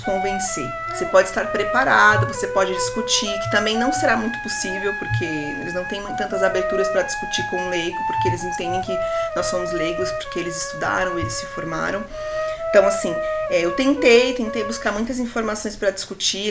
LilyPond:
\new Staff \with { instrumentName = "flute" } { \time 4/4 \tempo 4 = 129 fis''4 e''2 dis''4 | cis''4 b'2 e''4 | fis''4 gis''2.~ | gis''4 fis''8 e''8 dis''4 gis''4~ |
gis''4 a''4 gis''8 fis''8 e''4 | dis''2 cis''2~ | cis''2 dis''4 e''4 | dis''4 cis''4 b'4 cis''4 | }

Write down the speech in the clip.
convencer. Você pode estar preparado, você pode discutir, que também não será muito possível, porque eles não têm tantas aberturas para discutir com um leigo, porque eles entendem que nós somos leigos, porque eles estudaram, eles se formaram. Então, assim, é, eu tentei, tentei buscar muitas informações para discutir,